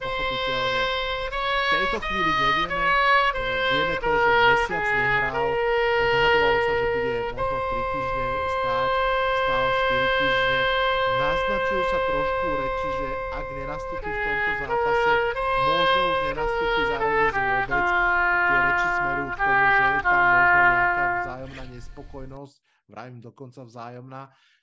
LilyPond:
\new Staff \with { instrumentName = "oboe" } { \time 4/4 \tempo 4 = 90 c''2 cis''4 dis''4 | cis''4 c''4 ais'4 gis'4 | ais'2. c''4~ | c''1~ |
c''1~ | c''4 gis'4 ais'4 c''4~ | c''8 ais'4 a'8 g'8 f'4.~ | f'4 g'4 f'2 | }